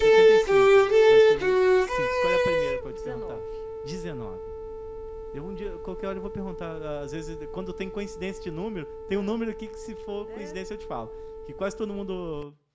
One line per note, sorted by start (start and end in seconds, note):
0.00 0.44 A4
0.47 0.90 G4
0.90 1.37 A4
1.41 1.87 F#4
1.87 2.80 B4
2.80 12.40 A4